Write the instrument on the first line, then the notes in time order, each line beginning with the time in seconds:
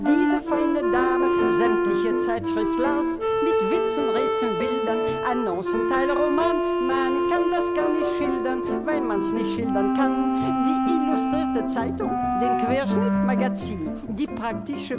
clarinet
0.00 D4
0.43 E4
0.79 F4
2.39 E4
3.17 A4
5.63 F4
8.81 E4
9.60 C4
12.01 B3
12.80 G3